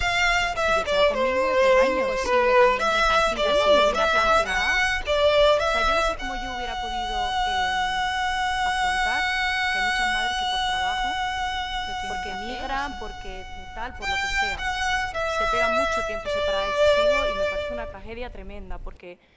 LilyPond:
\new Staff \with { instrumentName = "violin" } { \time 4/4 \tempo 4 = 107 f''4 e''8 d''8 c''2 | b'4 e''4 d''4 e''4 | fis''4 d''4 e''4 fis''4~ | fis''1~ |
fis''1~ | fis''1~ | fis''4 g''4 fis''4 e''4~ | e''4 d''2. | }